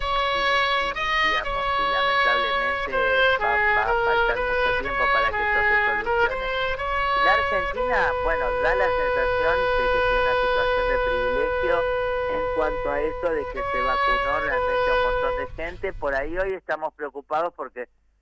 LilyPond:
\new Staff \with { instrumentName = "oboe" } { \time 4/4 \tempo 4 = 124 cis''2 dis''4 cis''4~ | cis''2 c''4 gis'4 | ais'4 b'4 cis''4 gis'4~ | gis'8 ais'8 c''4 cis''2 |
b'1~ | b'1~ | b'1 | cis''2 b'2 | }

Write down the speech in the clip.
y, y, digamos, y lamentablemente va, va a faltar mucho tiempo para que esto se solucione. La Argentina, bueno, da la sensación de que tiene una situación de privilegio en cuanto a esto de que se vacunó realmente a un montón de gente. Por ahí hoy estamos preocupados porque,